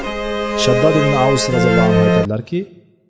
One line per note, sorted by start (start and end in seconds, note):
0.00 1.49 G#3
0.00 1.52 G#4
0.00 2.22 C5
0.00 1.51 D#5
1.49 2.23 F3
1.49 2.25 A4
1.49 1.88 F5
1.89 2.25 D#5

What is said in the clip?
Shaddod ibn avs roziyallohu anhu aytadilarki